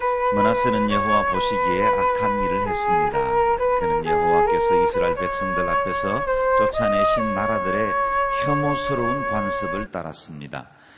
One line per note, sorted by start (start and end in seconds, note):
0.00 0.89 B4
0.89 1.33 C#5
1.33 2.65 B4
2.65 3.10 G#4
3.12 3.57 A#4
3.58 3.80 B4
3.80 4.02 A#4
4.05 4.46 G#4
4.46 4.91 A#4
4.93 5.15 B4
5.15 6.26 C#5
6.26 6.71 C5
6.73 7.17 D#5
7.17 9.86 C#5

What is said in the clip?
머나스는 여호와 보시기에 악한 일을 했습니다. 그는 여호와께서 이스라엘 백성들 앞에서 쫓아내신 나라들의 혐오스러운 관습을 따랐습니다.